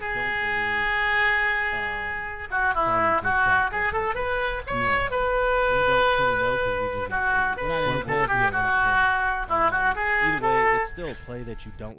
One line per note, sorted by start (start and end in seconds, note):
0.00 2.48 G#4
2.50 2.74 F#4
2.74 3.21 E4
3.23 3.70 F#4
3.71 3.92 G#4
3.92 4.14 A4
4.14 4.61 B4
4.66 5.10 C#5
5.10 7.10 B4
7.10 7.56 F#4
7.56 8.04 B4
8.07 8.27 A4
8.27 8.51 G4
8.51 9.46 F#4
9.49 9.71 E4
9.71 9.94 F#4
9.95 10.41 G#4
10.41 10.88 A4